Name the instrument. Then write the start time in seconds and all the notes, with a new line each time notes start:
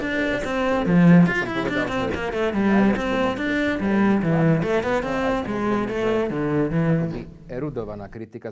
cello
0.00 D4
0.44 C4
0.86 F3
1.26 F4
1.46 E4
1.68 D4
1.87 C4
2.14 A#3
2.32 A3
2.53 G3
2.96 C4
3.37 D4
3.80 G3
4.22 E3
4.62 A3
4.83 B3
5.03 C4
5.46 G#3
5.88 A3
6.30 D3
6.70 E3